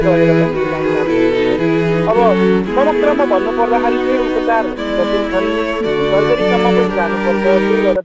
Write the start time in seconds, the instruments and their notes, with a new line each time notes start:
0.00 cello E3, viola E4, violin G#4 B4
0.52 cello D#3, viola F#4, violin F#4
0.82 violin G#4
1.05 cello B2, viola E4, violin A4
1.32 viola D#4
1.58 cello E3, viola E4, violin G#4
1.86 viola D#4
2.10 cello F#3, viola C#4, violin F#4 A4
2.65 cello G#3, viola B3, violin E4 G#4
2.92 cello A3
3.18 cello B3, violin F#4
3.71 violin D#4
4.76 cello G#3, violin E4 D5
5.30 cello A3, viola A3, violin C#5
5.83 cello D3, violin F#4 D5
6.37 cello F#3, viola D4, violin A4
6.89 cello G3, violin G4 A#4
7.46 viola D#4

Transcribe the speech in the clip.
रहेर पनि बिरामी बाँच्न सक्छ। अब समग्रमा भन्नु पर्दाखेरि चाहिँ उपचार जटिल छन्। सर्जरीसम्म पनि जानुपर्छ। त्यही भएर